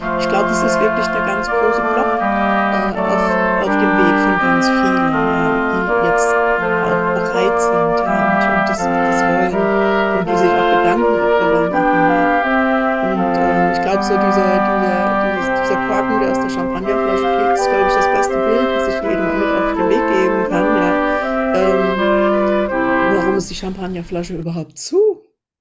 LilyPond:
<<
  \new Staff \with { instrumentName = "flute" } { \time 4/4 \tempo 4 = 82 c''2 d''4 dis''4 | d''8 c''8 ais'4 dis''2 | d''4 c''4 d''4 e''4 | f''4 e''4 f''4 d''4 |
g''8 f''8 e''4 f''4 d''4~ | d''4 c''2 e''8 f''8 | g''4 e''4. d''8 c''4 | d''4 e''4 d''4 c''4 | }
  \new Staff \with { instrumentName = "oboe" } { \time 4/4 f'2. g'4 | a'4 g'2 f'4~ | f'2. g'4 | a'4 ais'4 c''4 ais'4 |
g'2 a'4 g'4~ | g'2. c''4 | d''4 c''4 b'4 a'4 | g'4. c''4 b'8 g'4 | }
  \new Staff \with { instrumentName = "clarinet" } { \time 4/4 a2 ais2 | a4 d'4 c'2 | ais4 f4 ais2 | c'4 g'4 f'4. e'8 |
d'4 c'2 b4~ | b4 c'2 g'4~ | g'2 e'2 | d'4 c'8 g'8 f'4 e'4 | }
  \new Staff \with { instrumentName = "bassoon" } { \time 4/4 f2 ais8 a8 g4 | fis4 g4 c'4 a4 | ais4 a4 ais4 g4 | f4 g4 a4 ais4 |
b4 c'4 f4 g4~ | g4 c2 c'4 | b4 c'4 gis4 a4 | b4 c'4 g4 c4 | }
>>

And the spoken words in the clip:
ich glaube, das ist wirklich der ganz große Block äh, auf, auf dem Weg von ganz vielen, ja, die jetzt auch bereit sind, ja, und, und das, das wollen und die sich auch Gedanken darüber machen, ja. Und ähm, ich glaube, so dieser, dieser, dieses, dieser Korken, der aus der Champagnerflasche fliegt, ist, glaube ich, das beste Bild, was ich jedem mit auf den Weg geben kann, ja. Ähm, warum ist die Champagnerflasche überhaupt zu?